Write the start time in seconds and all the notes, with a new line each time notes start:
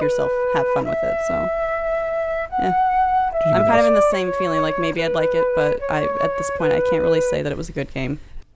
0.00 B4
0.84 E5
2.49 F#5
3.32 E5
3.72 D5
4.11 C#5
4.96 B4
5.79 C#5
6.59 B4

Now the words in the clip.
yourself have fun with it. So, yeah. I'm kind a of in the same feeling. Like maybe I'd like it, but I at this point I can't really say that it was a good game.